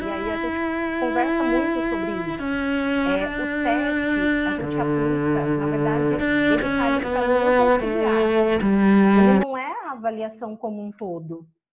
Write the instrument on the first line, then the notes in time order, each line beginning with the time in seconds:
cello
0.00 E4
2.39 C#4
3.19 D4
4.60 D3
6.19 D4
6.61 C#4
7.02 B3
7.80 A3
8.61 G3